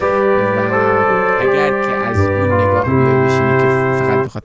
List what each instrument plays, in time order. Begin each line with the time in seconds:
0.00 tuba G3, trombone G4, horn B4, trumpet D5
0.69 trombone A4, horn C5
1.08 tuba F#3
1.40 tuba G3, trombone G4
2.13 tuba G2, horn B4
2.50 trombone F4
2.83 tuba C3, trombone E4, horn G4, trumpet C5